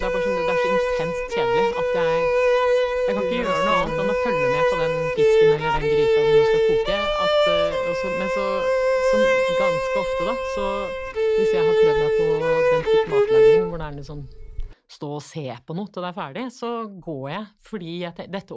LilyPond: \new Staff \with { instrumentName = "violin" } { \time 4/4 \tempo 4 = 140 b'2. ais'4 | b'1 | cis''4 b'2. | a'4 ais'8 a'2~ a'8 |
d''2 c''2~ | c''1~ | c''2 a'2~ | a'4 b'4 a'8 gis'8 a'4 | }